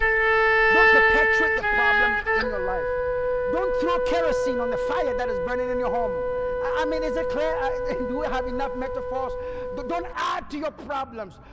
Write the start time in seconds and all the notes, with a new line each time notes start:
0.00 A4
1.61 G#4
2.25 A4
2.43 B4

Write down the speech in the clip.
Don't perpetuate the problem in your life. Don't throw kerosene on the fire that is burning in your home. I mean, is it clear? Do we have enough metaphors? Don't add to your problems.